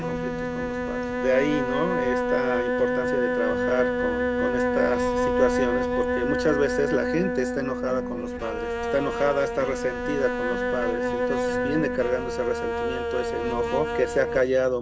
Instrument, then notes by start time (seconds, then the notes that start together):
cello
0.00 B3
8.39 A#3
9.61 B3
11.99 A#3